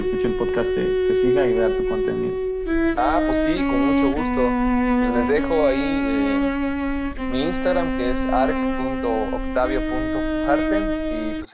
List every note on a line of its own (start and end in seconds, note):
0.00 2.66 F#4
2.66 2.95 E4
2.97 3.56 D#4
3.56 4.15 C#4
4.16 5.35 B3
5.35 7.13 C#4
7.17 9.63 C4
9.63 11.42 D#4